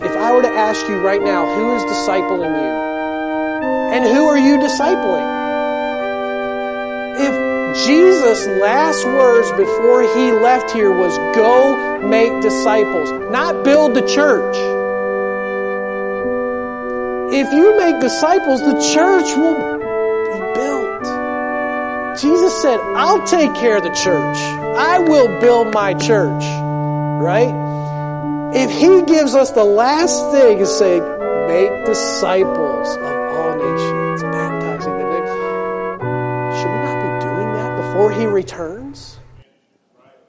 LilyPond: <<
  \new Staff \with { instrumentName = "trumpet" } { \time 4/4 \tempo 4 = 50 dis''4 f''4 g''4 a''4 | g''2 e''4 d''4 | c''4 d''4 e''4 d''4~ | d''2~ d''8 g''4 fis''8~ |
fis''8 e''4 d''4 cis''4 d''8~ | d''8 e''4 fis''2~ fis''8~ | fis''2 e''4 d''4 | cis''8 d''16 e''16 cis''4 b'2 | }
  \new Staff \with { instrumentName = "horn" } { \time 4/4 ais'2. c''4 | d''2 c''4 b'4 | a'4 g'2.~ | g'2 fis'8 e'4 a'8~ |
a'4. d'4 a'4.~ | a'1~ | a'4 d''4. cis''4 b'8~ | b'8 ais'16 gis'16 ais'4 fis'2 | }
  \new Staff \with { instrumentName = "trombone" } { \time 4/4 g'4 f'4 dis'2 | d'4 g'2~ g'8 f'8 | e'4 d'4 c'4 b4~ | b2~ b8 e'4 d'8~ |
d'8 e'8 fis'16 g'16 fis'4 e'4 d'8~ | d'4 cis'8 d'2~ d'8~ | d'8 e'8 d'8 cis'8 b8 cis'8 d'8 fis'8 | g'8 cis'8 fis'8 e'8 d'2 | }
  \new Staff \with { instrumentName = "tuba" } { \time 4/4 dis'4 d'4 dis'4 c'4 | b2 c'4 g4 | a4 b4 c'4 g4~ | g4. b4 cis'4 d'8~ |
d'8 a4 b4 a8 g8 fis8 | d8 a4 d2 d'8~ | d'8 cis'8 b8 a8 gis8 ais8 b4 | e4 fis4 b,2 | }
>>